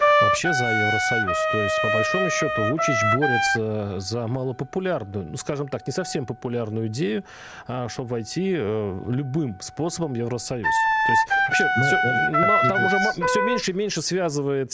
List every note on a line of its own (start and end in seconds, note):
0.00 0.39 D5
0.43 1.26 F#5
1.26 2.75 D#5
2.77 3.19 E5
3.21 3.59 G5
3.59 10.62 F#5
10.63 11.26 A5
11.29 11.50 G5
11.50 12.32 F#5
12.32 12.73 E5
12.73 13.16 F#5
13.20 13.63 B4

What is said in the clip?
вообще за Евросоюз. То есть, по большому счету, Вучич борется за малопопулярную, ну, скажем так, не совсем популярную идею, а, чтобы войти э, любым способом в Евросоюз. То есть вообще ну, все, там уже все меньше и меньше связывает